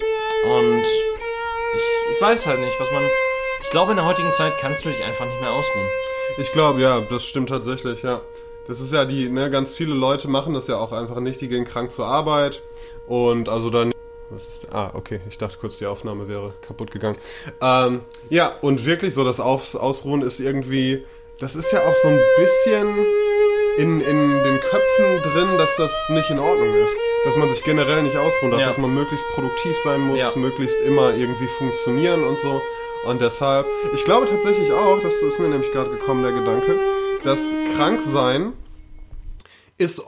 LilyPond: \new Staff \with { instrumentName = "violin" } { \time 4/4 \tempo 4 = 50 a'4 ais'4 c''4 cis''4 | c''2 ais'2~ | ais'1~ | ais'1~ |
ais'2 c''4 gis'4 | cis''8 c''8 cis''8 dis''8 gis'8 ais'8 c''4 | ais'4. a'8 ais'2 | gis'2 g'4 dis'4 | }